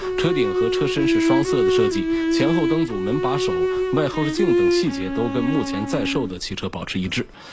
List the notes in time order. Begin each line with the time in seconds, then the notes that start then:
0.00 F#4
0.96 E4
1.44 F#4
1.90 E4
2.90 F#4
4.12 D#4
4.36 F4
4.87 C#4